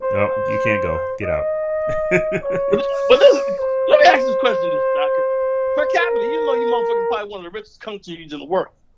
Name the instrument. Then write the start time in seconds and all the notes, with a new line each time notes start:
horn
0.01 C5
1.22 D#5
2.42 C#5
3.58 C5
5.98 A#4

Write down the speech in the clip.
Oh, you can't go. Get out. But this, let me ask this question, this doctor. Per capita, you know you motherfucking probably one of the richest countries in the world.